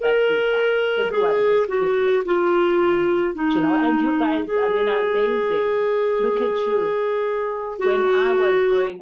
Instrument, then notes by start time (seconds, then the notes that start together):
clarinet
0.00 A#4
1.11 G#4
1.67 F#4
2.24 F4
3.34 D#4
4.45 G#4
7.78 F#4